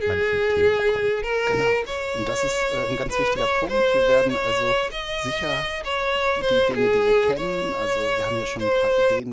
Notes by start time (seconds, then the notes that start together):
0.00 G#4
1.22 A#4
1.86 C#5
3.09 B4
3.36 C#5
3.69 C5
4.29 C#5
4.91 D#5
5.84 C#5
6.41 C5
6.74 G#4
7.36 C#5
8.59 C5